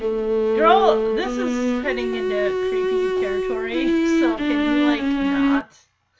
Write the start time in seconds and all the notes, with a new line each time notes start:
0.00 A3
1.23 B3
1.83 F#4
3.73 E4
4.38 D4
4.97 C#4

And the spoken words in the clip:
Girl, this is heading into creepy territory, so can you, like, not?